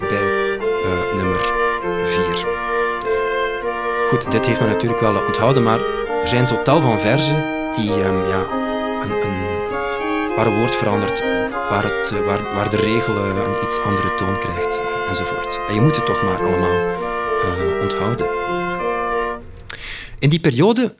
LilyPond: <<
  \new Staff \with { instrumentName = "oboe" } { \time 4/4 \tempo 4 = 99 d''4 f''4 d''4 c''4 | d''4 c''4 d''4 c''4 | d''4 dis''4 f''4 g''4~ | g''4 dis''2. |
f''8 g''8 gis''4 g''4 f''4 | dis''4 f''4 d''2 | f''4. dis''8 d''4 c''4 | d''4 e''4 f''4 d''4 | }
  \new Staff \with { instrumentName = "viola" } { \time 4/4 ais'4 c''4. ais'8 a'4 | ais'4 c''4 ais'4 g'8 a'8 | ais'1~ | ais'4 g'4 gis'4 c''4 |
cis''4 c''4 ais'4 gis'8 ais'8 | c''2 ais'2 | c''2 ais'4 a'4 | ais'2 c''4. ais'8 | }
  \new Staff \with { instrumentName = "trombone" } { \time 4/4 g'4 f'2.~ | f'2. dis'4 | f'4 g'4 d'4 dis'4~ | dis'4 ais4 dis'4 gis'4~ |
gis'2 cis'8 dis'8 f'8 g'8 | gis'8 fis'8 f'2.~ | f'1~ | f'4 g'4 f'2 | }
  \new Staff \with { instrumentName = "tuba" } { \time 4/4 g4 a4 ais4 f4 | ais4 a4 ais4 c'4 | ais8 gis8 g8 gis8 ais4 dis'4~ | dis'4 cis'4 c'4 gis4 |
cis'8 dis'8 f'4 ais8 c'8 cis'4 | gis4 a4 ais2 | a2 ais4 f4 | ais8 a8 g4 a8 f8 ais4 | }
>>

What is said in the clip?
bij uh, nummer 4. Goed, dit heeft men natuurlijk wel onthouden, maar er zijn totaal van verzen die, um, ja, een, een, waar een woord verandert, waar, het, waar, waar de regel een iets andere toon krijgt, enzovoort. En je moet het toch maar allemaal onthouden. In die periode